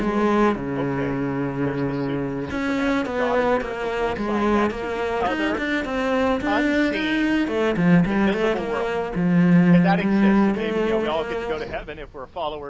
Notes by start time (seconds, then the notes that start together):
0.00 G#3
0.55 C#3
2.50 C#4
3.05 B3
3.61 A#3
4.17 G#3
4.70 A#3
5.26 D#4
5.57 D4
5.85 C4
6.41 D4
6.93 D#4
7.47 A3
7.76 F3
8.05 G3
8.33 A3
8.56 A#3
9.15 F3
10.01 G3
10.55 A3
11.10 A#3